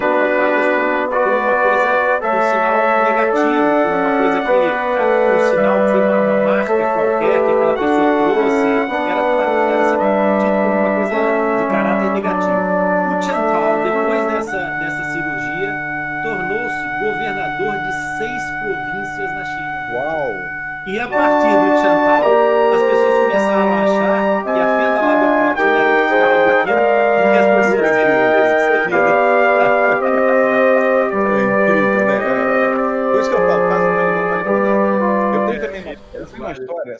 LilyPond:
<<
  \new Staff \with { instrumentName = "trumpet" } { \time 4/4 \tempo 4 = 54 b'4 d''4 e''4 fis''4~ | fis''4 e''2 fis''4~ | fis''4 e''2 d''4 | e''4 fis''2.~ |
fis''2. a''4 | ais''2 gis''4 g''4 | f''4 g''4 f''4 dis''4 | d''4 dis''8 d''2~ d''8 | }
  \new Staff \with { instrumentName = "horn" } { \time 4/4 fis'4 b'4 cis''4 d''4~ | d''2 cis''8 b'8 a'4 | b'2 a'2~ | a'1~ |
a'2. d''4~ | d''8 c''8 d''4 dis''4 ais'8 c''8 | d''4 dis''4 d''4 c''4 | b'4 c''2 b'4 | }
  \new Staff \with { instrumentName = "trombone" } { \time 4/4 d'4 fis'4 a'2 | b'2 a'8 g'8 fis'8 e'8 | d'2 cis'4 d'4~ | d'8 cis'8 d'2.~ |
d'2. fis'4 | g'2~ g'8 f'8 g'8 gis'8 | ais'2 g'2~ | g'2 gis'4 g'8 f'8 | }
  \new Staff \with { instrumentName = "bassoon" } { \time 4/4 b2 a4 d'8 cis'8 | b8 a8 g4 a4 d'8 cis'8 | b8 a8 g4 a8 g8 fis4 | a4 d2.~ |
d2. d'4 | ais4 g4 c'8 d'8 dis'4 | gis8 g8 dis'4 b4 c'4 | g4 c'4 f4 g4 | }
>>